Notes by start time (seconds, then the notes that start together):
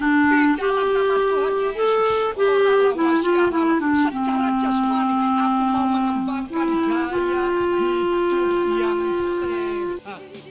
0.00 D4
0.59 G4
1.75 A4
2.36 G4
2.94 E4
3.22 F4
3.51 E4
3.80 D4
4.12 C4
6.50 E4
7.09 F4